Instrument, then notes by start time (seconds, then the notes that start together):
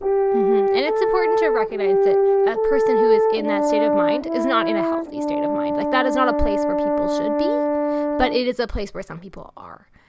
horn
0.01 G4
0.85 A4
1.70 G4
2.54 A4
3.36 D4
4.21 E4
5.06 D4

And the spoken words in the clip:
Mm-hmm. And it's important to recognize that a person who is in that state of mind is not in a healthy state of mind. Like that is not a place where people should be, but it is a place where some people are.